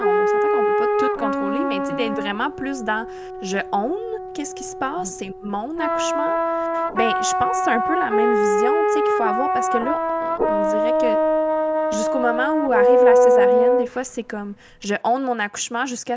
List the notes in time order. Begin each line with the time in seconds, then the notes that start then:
0.00 G#4
1.16 C#4
2.32 F#4
5.77 E4
6.96 F#4
8.10 G#4
9.24 F#4
9.82 E4
10.42 D#4
12.71 B3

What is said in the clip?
On, s'entend qu'on peut pas tout contrôler, mais d'être vraiment plus dans je own qu'est-ce qui se passe, c'est mon accouchement. Ben, je pense que c'est un peu la même vision qu'il faut avoir parce que là, on, dirait que jusqu'au moment où arrive la césarienne, des fois, c'est comme je own mon accouchement jusqu'à